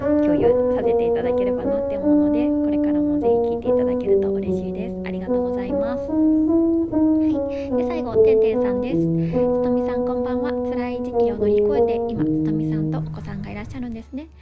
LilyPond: \new Staff \with { instrumentName = "tuba" } { \time 4/4 \tempo 4 = 148 d'4 b4 ais4 b4 | cis'4 d'2. | ais4 b4 g4 fis4~ | fis4 b4 cis'4 dis'4 |
e'4 dis'4 cis'4 b4 | a4 b4 e4 b4~ | b2.~ b8 ais8 | gis4 ais4 dis2 | }